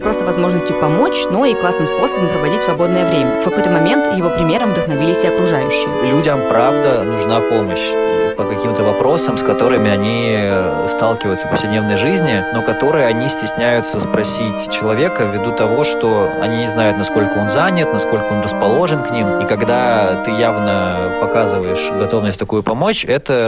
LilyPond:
<<
  \new Staff \with { instrumentName = "clarinet" } { \time 4/4 \tempo 4 = 86 b'2 cis''4 d''4 | e''4 fis''4 e''8 d''8 c''4 | d''4 e''4 b'4 c''4 | d''4 dis''2 f''4 |
g''1 | dis''4 f''2 g''4~ | g''2. f''4 | dis''8 f''2~ f''8 dis''4 | }
  \new Staff \with { instrumentName = "violin" } { \time 4/4 fis'2 cis''4. b'8 | a'2 b'4 a'4~ | a'8 gis'8 a'4 gis'4 a'4 | g'2. ais'4~ |
ais'1~ | ais'4 c''4 ais'2~ | ais'4 c''2 f'4 | ais'4 c''4 ais'8 gis'8 g'4 | }
  \new Staff \with { instrumentName = "horn" } { \time 4/4 d'2 fis'2 | e'4 d'4 b4 e'4 | d'4 e'2. | d'4 c'2 d'4 |
dis'1~ | dis'2 d'4 dis'4~ | dis'2. d'4 | dis'2 d'4 ais4 | }
  \new Staff \with { instrumentName = "bassoon" } { \time 4/4 b,4 b4 ais4 b4 | cis'4 d'4 gis4 a4 | b4 c'8 d'8 e'4 a4 | b4 c'2 ais4 |
dis'4 dis4 dis'2 | g4 gis4 ais4 dis4 | dis'8 d'8 c'8 ais8 gis8 g8 gis8 f8 | g4 gis4 ais4 dis4 | }
>>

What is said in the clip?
просто возможностью помочь, но и классным способом проводить свободное время. В какой-то момент его примером вдохновились и окружающие. Людям, правда, нужна помощь и по каким-то вопросам, с которыми они э, сталкиваются в повседневной жизни, но которые они стесняются спросить человека ввиду того, что они не знают, насколько он занят, насколько он расположен к ним. И когда ты явно показываешь готовность такую помочь, это